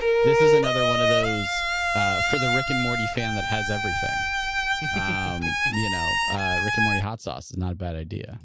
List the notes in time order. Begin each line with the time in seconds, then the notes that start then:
0.00 A#4
0.63 D#5
1.23 F5
3.17 G5
5.41 G#5
5.72 A#5
6.38 G#5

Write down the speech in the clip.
this is another one of those uh, for the Rick and Morty fan that has everything. Um, you know, uh, Rick and Morty hot sauce is not a bad idea.